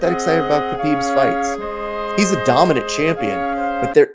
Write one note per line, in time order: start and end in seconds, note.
0.00 0.79 C4
0.00 3.94 G#4
0.00 0.77 D#5
0.00 0.77 F#5
0.77 1.57 C#4
0.77 1.56 C#5
0.77 1.56 F5
1.57 3.15 G#3
1.57 3.17 C5
1.57 3.15 D#5
3.15 3.94 C#4
3.15 3.56 C#5
3.15 3.94 F5
3.56 3.94 C5